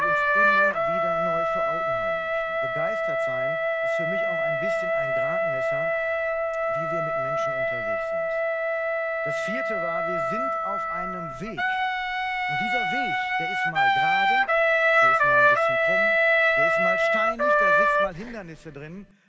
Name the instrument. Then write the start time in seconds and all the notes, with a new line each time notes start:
trumpet
0.00 D5
0.74 E5
11.57 F#5
13.74 G5
14.47 E5
15.19 D5
15.56 E5
17.39 D5